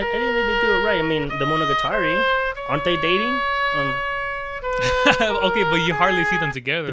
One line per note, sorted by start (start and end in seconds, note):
0.00 1.26 A#4
1.29 1.91 D#5
1.91 2.54 C5
2.55 4.62 C#5
4.62 5.26 B4
5.28 5.90 A#4
5.90 6.53 G#4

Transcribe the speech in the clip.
I think they, they do it right i mean the monogatari aren't they dating um okay, but you hardly see them together.